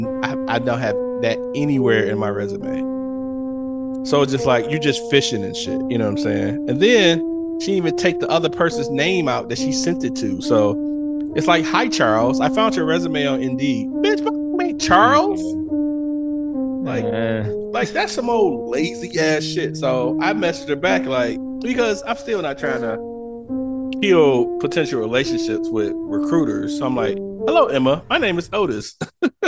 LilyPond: \new Staff \with { instrumentName = "tuba" } { \time 4/4 \tempo 4 = 69 c'4 b4 g4 c'4~ | c'4 ais4. c'8 d'4 | e'4 f'4 ais4 c'4 | d'4 dis'4 c'2 |
d'4 dis'4 d'4 c'8 ais8 | gis4 ais4 dis4 dis'8 cis'8 | c'4 cis'4 ais4 c'4 | f'4 e'4 d'4 g8 a8 | }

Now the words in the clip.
I, I don't have that anywhere in my resume. So it's just like you're just fishing and shit, you know what I'm saying? And then she even take the other person's name out that she sent it to. So it's like, hi Charles, I found your resume on Indeed. Bitch, my Charles. Okay. Like, uh, like that's some old lazy ass shit. So I messaged her back like because I'm still not trying to kill potential relationships with recruiters. So I'm like, hello, Emma. My name is Otis.